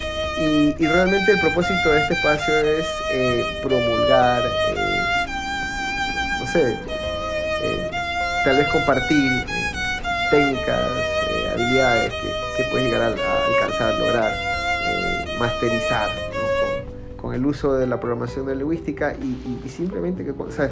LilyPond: \new Staff \with { instrumentName = "violin" } { \time 4/4 \tempo 4 = 114 dis''4. f''8 g''4 f''4 | g''8 f''8 dis''2 d''4 | dis''4 f''4 g''2~ | g''4 dis''2 f''4~ |
f''4 fis''4 gis''8 fis''8 f''4 | dis''2 f''4 dis''4~ | dis''4 cis''4 dis''4 f''4~ | f''4 dis''2 cis''4 | }